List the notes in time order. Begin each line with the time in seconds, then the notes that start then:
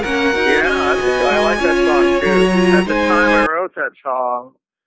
0.00 A#3 C#4 A#4 F#5
0.32 D#4 F#4
0.63 C#4 D#5 G#5
1.00 B3
1.29 G#3
1.58 C#4 F4 C#5
2.20 F#3 F#4 A#5
2.53 F4
2.85 G#3 D#4 C5 G#5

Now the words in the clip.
Yeah, that's a, I like that song too. At the time I wrote that song,